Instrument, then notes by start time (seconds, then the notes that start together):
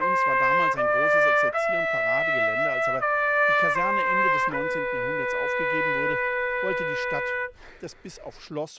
trumpet
0.00 C5
0.76 D5
1.53 E5
3.00 D5
3.75 C5
4.52 B4